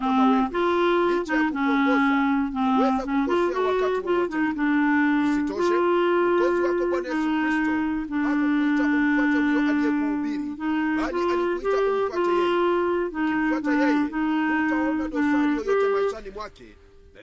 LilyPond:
\new Staff \with { instrumentName = "clarinet" } { \time 4/4 \tempo 4 = 119 c'4 f'4. dis'8 cis'4~ | cis'4 c'4 cis'8 f'8 fis'4 | f'8 dis'8 d'2 f'4~ | f'2 dis'2 |
d'1~ | d'4 dis'4 f'4 g'4 | f'2 dis'4 d'4 | dis'2 d'4 g'4 | }